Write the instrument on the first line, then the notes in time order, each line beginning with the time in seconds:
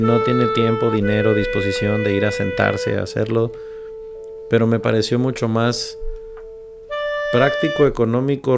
clarinet
0.01 A4
1.01 B4
2.96 A4
6.89 D5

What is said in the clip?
no tiene tiempo, dinero, disposición de ir a sentarse a hacerlo, pero me pareció mucho más práctico, económico,